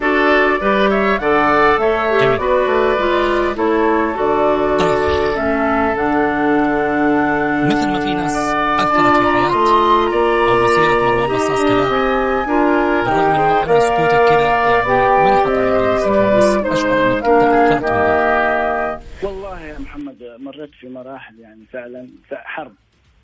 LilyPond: <<
  \new Staff \with { instrumentName = "flute" } { \time 4/4 \tempo 4 = 101 d''4. e''8 fis''4 e''4 | d''2 cis''4 d''4~ | d''4 e''4 fis''2~ | fis''2. a''8 ais''8 |
c'''4 ais''2. | gis''2 g''4 f''4~ | f''4 g''4 dis''4 d''4 | c''4 f''4 dis''2 | }
  \new Staff \with { instrumentName = "oboe" } { \time 4/4 a'4 b'8 cis''8 d''4 cis''4 | b'2 a'2~ | a'1~ | a'2 d''2 |
dis''4 d''2 dis''4~ | dis''4 ais'4. c''8 d''4~ | d''2~ d''8 c''8 b'4 | c''4 ais'8 gis'8 g'2 | }
  \new Staff \with { instrumentName = "clarinet" } { \time 4/4 fis'4 g'4 a'4. g'8 | fis'4 f'4 e'4 fis'4~ | fis'4 cis'4 d'2~ | d'2. f'4~ |
f'2. g'4~ | g'4 f'4 g'8 gis'8 ais'4~ | ais'4 g'2~ g'8 f'8 | dis'4 d'4 ais2 | }
  \new Staff \with { instrumentName = "bassoon" } { \time 4/4 d'4 g4 d4 a4 | b8 a8 gis4 a4 d4~ | d4 a4 d2~ | d2. d'4 |
a4 ais2 dis'8 d'8 | c'4 d'4 dis'4 ais4~ | ais4 b4 c'4 g4 | gis4 ais4 dis2 | }
>>